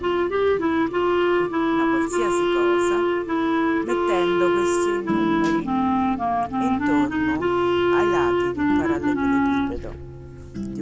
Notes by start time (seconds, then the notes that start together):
0.00 F4
0.29 G4
0.59 E4
0.91 F4
1.49 E4
2.10 F4
3.25 E4
3.86 F4
5.03 E4
5.63 C4
6.17 A#3
6.50 C4
6.78 D4
7.08 D#4
7.39 F4
8.55 D4
8.82 E4
8.99 D4
9.14 C#4